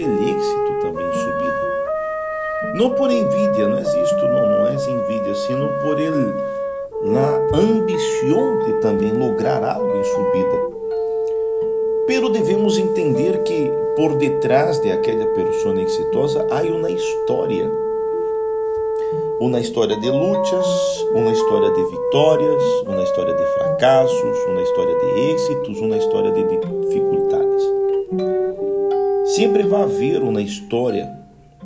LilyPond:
\new Staff \with { instrumentName = "horn" } { \time 4/4 \tempo 4 = 63 gis'4 cis''4 dis''4 cis''4 | d''4 cis''2~ cis''16 a'8.~ | a'2~ a'16 b'4 a'8.~ | a'1~ |
a'1~ | a'4 cis''4 a'4 b'4 | cis''4 b'2 a'4 | g'4. fis'8 g'2 | }